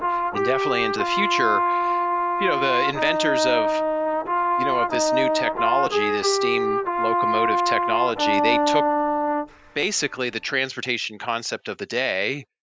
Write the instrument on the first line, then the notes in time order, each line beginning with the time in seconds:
trombone
0.00 F4
0.34 G4
0.98 F4
2.95 D#4
4.26 F4
4.89 D#4
5.56 F4
5.90 G#4
6.21 G4
6.85 F4
8.17 D4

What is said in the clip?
indefinitely into the future you know the inventors of you know of this new technology this steam locomotive technology they took basically the transportation concept of the day